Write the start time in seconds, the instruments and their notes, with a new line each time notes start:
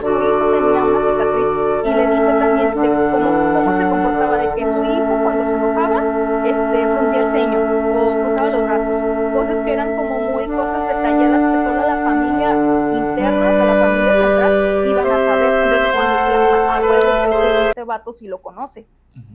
0.00 bassoon D3, clarinet F#4, oboe A4, flute D5
1.83 bassoon A3, clarinet C#4, flute E5
2.72 bassoon D3, clarinet D4, flute F#5
3.18 bassoon E3
3.64 bassoon F#3
4.12 bassoon D3
4.57 bassoon A3, clarinet C#4, flute E5
10.45 clarinet D4, bassoon D4, flute F#5
12.27 bassoon D3
13.17 bassoon G3, oboe B4, flute D5
14.13 clarinet G4
15.01 bassoon C4, oboe C5, flute E5
15.91 bassoon A3, clarinet A4, flute F#5
16.81 oboe B4, flute E5
17.30 clarinet G#4, oboe C5